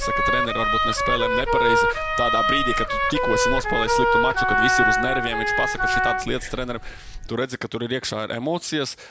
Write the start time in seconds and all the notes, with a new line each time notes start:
0.00 C#5
0.47 D#5
0.96 C#5
1.18 B4
1.46 A#4
1.94 D#5
2.88 C#5
3.13 B4
3.64 G#4
3.86 A#4
4.34 F#4
5.30 G#4
5.77 F#4